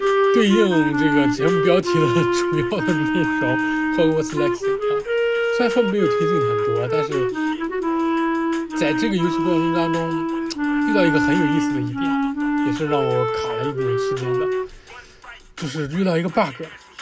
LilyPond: \new Staff \with { instrumentName = "clarinet" } { \time 4/4 \tempo 4 = 131 g'4 f'8 dis'8 d'4 g'4 | f'2 dis'2~ | dis'4. f'8 g'8 gis'8 ais'4~ | ais'4 gis'2 a'8 fis'8 |
dis'8 e'16 fis'16 e'2 dis'4 | e'2. d'4~ | d'2 cis'4 d'4 | a'2 g'4 fis'4 | }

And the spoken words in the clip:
对应这个节目标题的主要的内容《Hogwarts Legacy》啊。虽然说没有推进很多，但是在这个游戏过程当中遇到一个很有意思的一点，也是让我卡了一点时间的，就是遇到一个 bug，